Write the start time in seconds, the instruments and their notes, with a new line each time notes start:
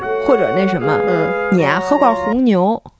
0.00 tuba A3, trombone F#4, horn C#5, trumpet F#5
0.79 tuba G#3, trombone G#4, horn B4, trumpet F5
1.57 tuba F#3, trombone F#4, horn C#5, trumpet A#5
1.96 trombone F4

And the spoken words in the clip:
或者那什么，嗯，你啊喝罐红牛，